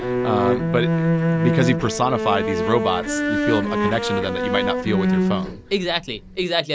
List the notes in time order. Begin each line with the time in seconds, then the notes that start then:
0.00 B2
0.57 E3
1.82 A3
3.04 D4
3.64 G#3
3.92 A#3
4.25 B3
4.84 F#3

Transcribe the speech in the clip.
um, but because you personified these robots, you feel a connection to them that you might not feel with your phone. Exactly, exactly.